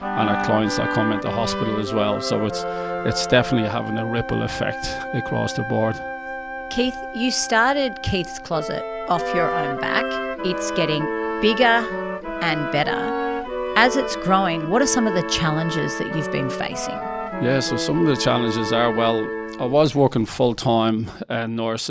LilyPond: <<
  \new Staff \with { instrumentName = "flute" } { \time 4/4 \tempo 4 = 97 g'4 d''2 e''4 | f''2 g''2~ | g''1~ | g''4.~ g''16 e''4 f''4 e''16~ |
e''8. d''4 cis''4. d''8 e''16~ | e''8. fis''4 d''2 cis''16~ | cis''2 d''4 e''4~ | e''4 cis''2. | }
  \new Staff \with { instrumentName = "oboe" } { \time 4/4 d'4 g'4 b'4 c''4~ | c''1~ | c''1~ | c''2~ c''8. d''4 c''16~ |
c''8. b'4 a'2 b'16~ | b'8. cis''4 b'2 a'16~ | a'2. b'8 a'8 | gis'4 a'2. | }
  \new Staff \with { instrumentName = "clarinet" } { \time 4/4 b4 d'4 g'2 | a'2 e'2~ | e'1~ | e'4.~ e'16 a'4 g'4~ g'16~ |
g'8. e'2 fis'4 e'16~ | e'8. cis'4 fis'4 e'4~ e'16~ | e'2 fis'4 b4 | e'1 | }
  \new Staff \with { instrumentName = "bassoon" } { \time 4/4 g4 b4 g4 c'4 | f2 c'2~ | c'1~ | c'2~ c'8. b4 c'16~ |
c'8. gis4 a4 gis8 fis8 gis16~ | gis8. ais4 b8 a8 gis4 a16~ | a4 gis4 fis4 gis4 | fis8 e8 a2. | }
>>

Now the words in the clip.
and our clients that come into hospital as well. So it's it's definitely having a ripple effect across the board. Keith, you started Keith's Closet off your own back. It's getting bigger and better. As it's growing, what are some of the challenges that you've been facing? Yeah, so some of the challenges are well, I was working full time uh, nurse